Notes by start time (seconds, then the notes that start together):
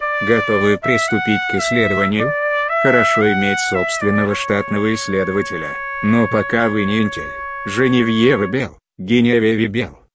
0.00 D5
0.82 E5
1.08 F#5
1.58 E5
2.18 D5
2.69 E5
3.21 F#5
3.74 E5
4.00 D5
4.29 C#5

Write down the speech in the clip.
Готовы приступить к исследованию? Хорошо иметь собственного штатного исследователя, но пока вы не Intel, Женевьева Белл, Геневьева Белл,